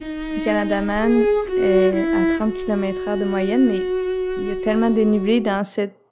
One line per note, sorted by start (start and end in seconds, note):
0.00 0.97 D#4
0.98 1.46 G#4
1.48 1.92 F#4
1.92 2.41 E4
2.41 5.56 F#4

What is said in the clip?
du Canada Man euh, à 30 km heure de moyenne, mais il y a tellement dénivelé dans cette